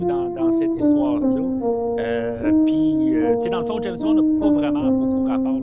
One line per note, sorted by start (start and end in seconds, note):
0.00 0.37 F4
0.37 0.77 E4
0.79 1.19 D4
1.20 1.60 C4
1.60 2.40 A#3
2.43 3.21 D#4
3.21 3.99 A#3
3.99 4.39 D#4
4.40 4.80 D4
4.80 5.60 C4